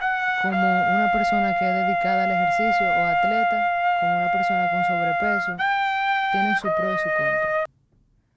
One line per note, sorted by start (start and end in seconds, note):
0.00 0.51 F#5
0.51 5.58 F5
5.58 6.60 G5
6.64 7.65 D#5